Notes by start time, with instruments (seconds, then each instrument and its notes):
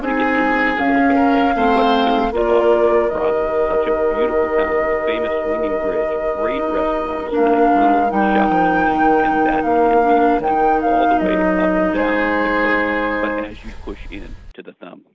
0.00 bassoon C4, clarinet D#4, oboe G#4, flute G#5
0.78 clarinet C#4, bassoon C#4, flute F5
1.15 oboe A#4
1.54 bassoon A3, clarinet C4, oboe C5
2.32 bassoon A#3, clarinet F4, oboe A#4, flute D5
3.08 bassoon D#3, clarinet G4, flute D#5
6.55 bassoon D#4
7.29 bassoon A#3, clarinet D4, flute F5
7.74 bassoon G#3
8.09 bassoon G3, clarinet D#4, flute G5
8.49 bassoon F3
8.87 bassoon D#3
9.63 bassoon A#3, flute F5
10.02 clarinet D4
10.38 bassoon D#3, clarinet D#4, flute G5
10.81 flute F5
11.18 bassoon F#3, flute D#5
11.93 bassoon G#3, oboe G#4, flute C5